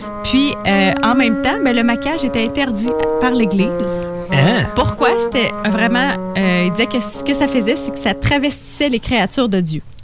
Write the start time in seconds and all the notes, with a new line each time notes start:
0.00 G#3
0.68 C#4
2.11 C#3
2.83 D#3
3.57 F3
4.28 F#3
4.60 G#3
4.97 A#3
5.30 G#3
5.67 F#3
6.40 G#3
7.12 C#3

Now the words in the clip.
Puis, euh, en même temps, ben, le maquillage était interdit par l'Église. Hein? Pourquoi? C'était vraiment... il disait que ce que ça faisait, c'est que ça travestissait les créatures de Dieu.